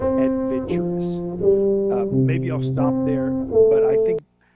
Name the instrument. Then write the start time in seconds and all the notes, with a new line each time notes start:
tuba
0.00 C4
0.69 F3
1.41 G3
2.11 C3
2.77 C4
3.51 A3